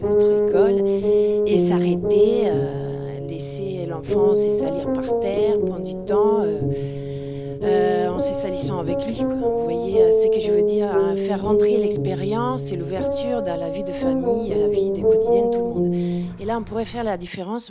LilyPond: \new Staff \with { instrumentName = "tuba" } { \time 4/4 \tempo 4 = 118 gis4 g4 gis4 f4 | gis4 cis2. | gis4 cis'8 c'8 ais8 gis8 fis4 | gis4 cis2 gis4 |
cis'4 cis8 cis'8 c'8 ais4 a8~ | a8 gis4 g4 gis4 cis8~ | cis4. cis'2 c'8 | ais8 gis8 g8 a8 ais4 f4 | }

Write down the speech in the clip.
une autre école, et s'arrêter, euh, laisser l'enfant se salir par terre, prendre du temps, en se salissant avec lui. Vous voyez ce que je veux dire Faire rentrer l'expérience et l'ouverture dans la vie de famille, la vie de tout le monde. Et là, on pourrait faire la différence